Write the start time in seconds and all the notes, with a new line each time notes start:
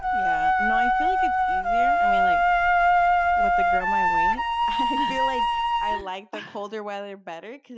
0.00 F#5
1.63 F5
3.80 A5
4.36 A#5